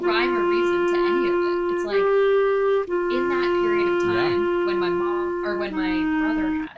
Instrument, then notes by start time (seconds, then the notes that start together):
clarinet
0.00 F4
1.89 G4
2.87 F4
5.69 D#4